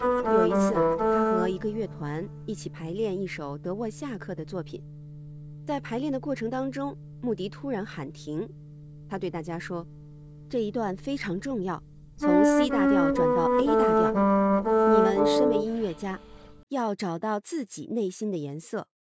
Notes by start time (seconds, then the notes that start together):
0.00 B3
0.24 A3
0.49 G3
0.72 E3
0.97 A3
1.46 D3
12.20 D4
12.68 C#4
13.14 B3
13.65 A3
14.13 G3
14.63 A3
15.15 D3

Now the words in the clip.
有一次啊，他和一个乐团一起排练一首德沃夏克的作品，在排练的过程当中，穆迪突然喊停。他对大家说：“这一段非常重要，从 C 大调转到 A 大调。你们身为音乐家，要找到自己内心的颜色，